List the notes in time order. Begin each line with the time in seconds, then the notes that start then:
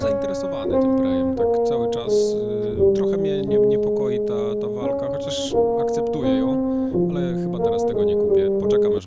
0.00 C#4
0.71 C4
1.36 A#3
2.05 G#3
2.78 G3
3.46 G#3
4.81 C#4
5.53 A#3
6.22 C4
6.93 F3
7.58 A#3
7.93 G#3
8.29 G3
8.62 G#3